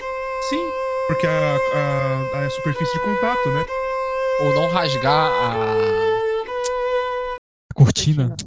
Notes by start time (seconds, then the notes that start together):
0.00 C5
2.74 B4
3.67 C5
5.05 B4
5.53 A4
6.47 B4